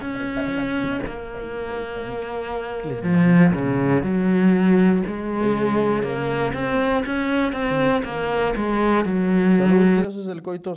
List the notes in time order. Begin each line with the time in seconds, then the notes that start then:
0.00 C#4
1.06 A#3
3.03 F3
3.53 C#3
4.02 F#3
5.06 G#3
6.03 A#3
6.54 C4
7.05 C#4
7.52 C4
8.04 A#3
8.56 G#3
9.04 F#3